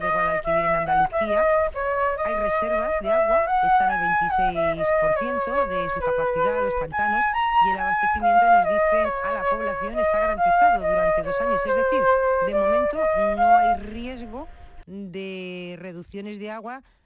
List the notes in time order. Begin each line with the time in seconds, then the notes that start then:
0.00 D#5
0.43 E5
0.86 F#5
1.12 E5
1.26 D#5
1.74 C#5
2.16 D#5
3.03 E5
3.46 F#5
3.89 G#5
4.29 F#5
4.55 E5
4.76 D#5
5.16 C#5
6.00 B4
6.92 G#5
7.33 A#5
7.77 G#5
8.21 F5
8.64 D#5
9.04 C#5
9.93 D#5
10.36 F5
10.80 D#5
11.24 C#5
11.67 C5
12.51 D5
12.94 D#5
13.37 F5